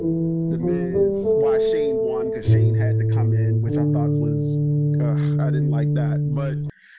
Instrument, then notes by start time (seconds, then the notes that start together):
tuba
0.00 E3
0.62 F3
0.93 G3
1.23 A3
2.45 A2
3.66 D3